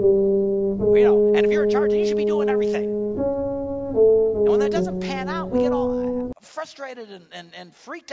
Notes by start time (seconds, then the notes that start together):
0.00 G3
0.79 G#3
3.17 C#4
3.94 A3
4.34 G#3
4.74 F#3
5.51 B3